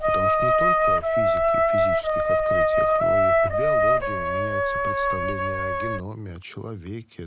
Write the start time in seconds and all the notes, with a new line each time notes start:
0.00 D#5
1.01 E5
2.02 D#5
2.99 E5
3.50 D#5
4.00 C#5